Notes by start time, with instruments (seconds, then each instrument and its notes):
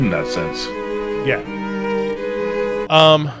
0.00 cello B3, viola D#4, violin F#4 B4
0.68 cello G#3, violin G#4
1.44 cello G3, violin A#4
2.15 cello G#3, violin G#4 B4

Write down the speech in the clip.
in that sense. Yeah. Um.